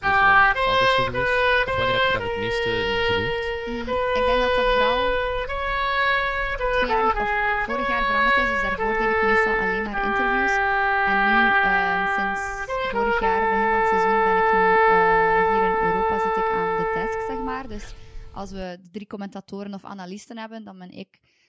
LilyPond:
\new Staff \with { instrumentName = "oboe" } { \time 4/4 \tempo 4 = 109 g'4 c''4 b'4 c''4 | ais'2. b'4~ | b'2 cis''2 | b'8 a'8 gis'4 cis''2 |
a'2 g'2~ | g'2. c''8 ais'8 | a'1~ | a'1 | }